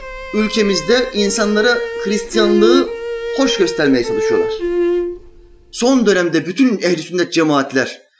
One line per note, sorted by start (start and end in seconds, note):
0.00 1.14 C5
1.15 2.29 A#4
2.32 2.86 F4
2.86 4.00 A#4
4.03 4.59 A4
4.59 5.16 F4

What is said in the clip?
ülkemizde insanlara Hristiyanlığı hoş göstermeye çalışıyorlar. Son dönemde bütün ehli sünnet cemaatler